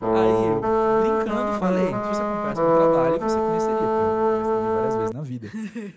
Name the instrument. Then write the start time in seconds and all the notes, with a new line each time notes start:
bassoon
0.01 A2
0.61 A3
1.28 G#3
1.60 F#3
1.90 G#3
2.54 E3
3.19 A3